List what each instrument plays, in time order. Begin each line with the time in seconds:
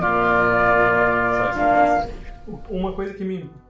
0.00 cello A#2, horn A#3, oboe F4, flute D5
1.54 cello A#3, horn D4, flute F5